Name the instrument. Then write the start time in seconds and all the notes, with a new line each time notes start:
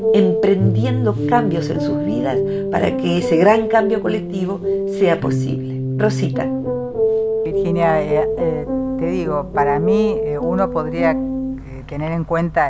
tuba
0.00 A3
0.58 A2
1.15 D3
1.73 D4
2.30 G3
2.88 C4
3.20 B3
3.50 A3
3.78 G3
4.03 F3
4.62 G3
5.21 C3
6.33 C4
6.64 B3
6.94 A3
7.50 G3
8.07 A3
8.37 B3
8.66 C4
9.23 F#3
9.53 G#3
9.81 A3
10.39 B3
10.96 C4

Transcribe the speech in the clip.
emprendiendo cambios en sus vidas para que ese gran cambio colectivo sea posible. Rosita. Virginia, eh, eh, te digo, para mí eh, uno podría tener en cuenta